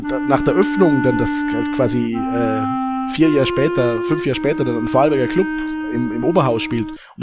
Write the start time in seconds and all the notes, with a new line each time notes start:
0.00 D4
2.10 C4
3.19 F4
4.29 D#4